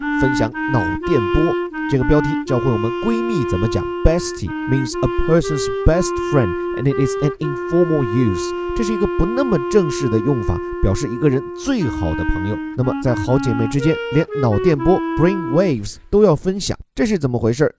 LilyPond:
\new Staff \with { instrumentName = "clarinet" } { \time 4/4 \tempo 4 = 122 d'4 dis'4 f'4. dis'8 | d'4 f'2.~ | f'4 dis'4 f'4 g'4 | f'2 g'4 f'4~ |
f'1~ | f'1 | dis'2 cis'8 dis'8 cis'4 | ais'4 gis'8 fis'8 e'2 | }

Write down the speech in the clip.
分享脑电波。这个标题教会我们闺蜜怎么讲。Bestie means a person's best friend, and it is an informal use。这是一个不那么正式的用法，表示一个人最好的朋友。那么在好姐妹之间，连脑电波 （brain waves） 都要分享，这是怎么回事？